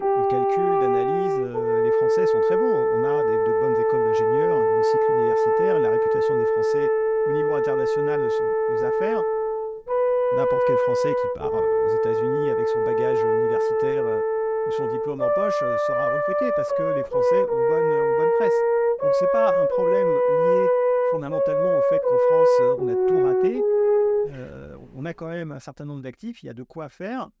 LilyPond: \new Staff \with { instrumentName = "horn" } { \time 4/4 \tempo 4 = 79 g'2 a'2~ | a'1~ | a'1~ | a'4 b'2 a'4~ |
a'1 | d''2 cis''8 b'8 ais'4~ | ais'4 cis''4 b'2 | cis''4 b'4 fis'4 gis'4 | }